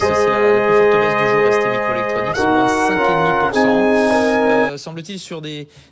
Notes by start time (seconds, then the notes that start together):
0.00 G#3 G#4 C5 D#5
2.33 D#4 F#4 A#4 F#5
2.95 C#4 F4
3.51 C4 D#4 G#4 G#5
4.11 A#4